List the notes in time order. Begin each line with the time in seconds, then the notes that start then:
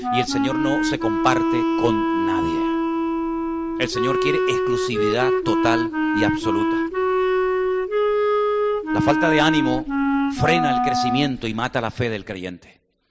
0.00 B3
0.27 C#4
0.48 D#4
0.97 E4
3.91 F#4
4.91 G#4
5.16 F#4
5.42 E4
5.89 D#4
6.40 E4
6.91 F#4
7.87 G#4
8.83 D#4
9.86 C#4
10.34 B3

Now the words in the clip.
Y el Señor no se comparte con nadie. El Señor quiere exclusividad total y absoluta. La falta de ánimo frena el crecimiento y mata la fe del creyente.